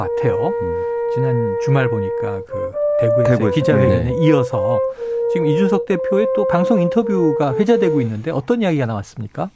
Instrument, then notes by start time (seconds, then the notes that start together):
horn
0.00 A#4
2.49 C5
2.73 D5
3.40 B4
3.58 C5
4.06 B4
4.49 C5
4.97 A#4
5.89 C5
7.01 A#4
7.47 A4
7.67 A#4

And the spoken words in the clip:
같아요. 음. 지난 주말 보니까 그 대구에서, 대구에서. 기자회견에 네. 이어서 지금 이준석 대표의 또 방송 인터뷰가 회자되고 있는데 어떤 이야기가 나왔습니까?